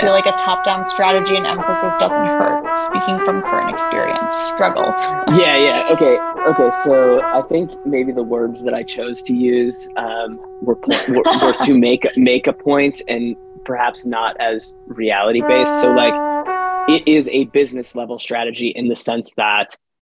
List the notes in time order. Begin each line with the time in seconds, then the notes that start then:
0.00 F#4
1.05 G4
1.59 E4
2.09 D4
2.64 E4
2.91 F#4
3.18 G4
3.45 F4
3.72 E4
4.78 F#4
5.30 E4
6.37 F#4
6.91 G4
7.20 E4
7.42 F#4
15.39 D4
16.46 F#4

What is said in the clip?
feel like a top down strategy and emphasis doesn't hurt. Speaking from current experience, struggles. yeah, yeah. Okay. Okay. So I think maybe the words that I chose to use um, were, were, were to make, make a point and perhaps not as reality based. So, like, it is a business level strategy in the sense that